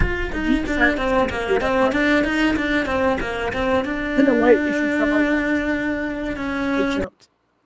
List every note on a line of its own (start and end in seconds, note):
0.00 0.31 F4
0.32 0.64 D#4
0.66 0.97 D4
0.97 1.29 C4
1.29 1.60 A#3
1.60 1.91 C4
1.91 2.23 D4
2.23 2.55 D#4
2.56 2.85 D4
2.85 3.17 C4
3.20 3.52 A#3
3.53 3.84 C4
3.84 6.36 D4
6.36 7.00 C#4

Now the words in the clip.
A deep silence penetrated our consciousness. Then a light issued from our left. I jumped.